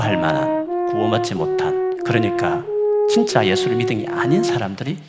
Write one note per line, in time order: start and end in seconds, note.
0.01 0.66 D#4
0.66 1.32 F4
1.34 1.97 F#4
1.97 2.63 F4
2.63 3.28 G#4
3.28 3.94 F#4
3.96 4.62 F4